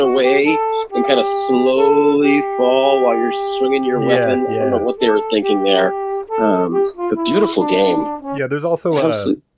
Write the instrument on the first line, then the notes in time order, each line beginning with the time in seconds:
saxophone
0.01 F#4
0.21 G4
0.43 A4
0.89 G4
1.74 A4
2.18 G4
4.97 A4
5.38 G4
6.28 A4
6.68 G4
6.93 F4
7.12 E4
7.55 D4
8.20 C#4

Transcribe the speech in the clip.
away and kind of slowly fall while you're swinging your Yeah, weapon. I don't know what they were thinking there. Um, but beautiful game. Yeah, there's also a,